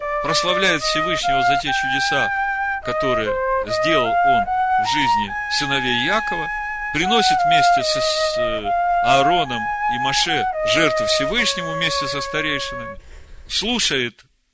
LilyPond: \new Staff \with { instrumentName = "flute" } { \time 4/4 \tempo 4 = 148 d''2 dis''4 f''4 | g''2. dis''4 | c''4 dis''4 f''4 fis''4 | ais''4 gis''2.~ |
gis''4~ gis''16 fis''4 f''4 dis''8.~ | dis''4~ dis''16 f''2 gis''8.~ | gis''4~ gis''16 fis''8. dis''2 | cis''1 | }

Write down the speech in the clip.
прославляет Всевышнего за те чудеса, которые сделал он в жизни сыновей Якова, приносит вместе с, с Аароном и Маше жертву Всевышнему вместе со старейшинами, слушает